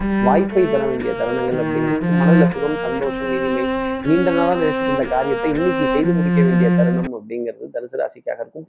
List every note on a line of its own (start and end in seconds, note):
0.00 0.49 G3
0.50 1.00 A3
1.02 1.52 A#3
1.52 2.01 D#3
2.01 2.51 F3
2.52 3.03 A#3
3.03 4.04 C4
4.05 4.52 C#4
4.52 5.03 C4
5.05 5.55 A#3
5.57 6.03 C4
6.03 7.04 F3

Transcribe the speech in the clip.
வாய்ப்பை தர வேண்டிய தருணங்கள் அப்படிங்கிறதுக்கும் மனதுல சுகம் சந்தோஷம் இனிமை நீண்ட நாளாக நினைச்சிட்டு இருந்த காரியத்தை இன்னைக்கு செய்து முடிக்க வேண்டிய தருணம் அப்படிங்கிறது தனுசு ராசிக்காக இருக்கும்.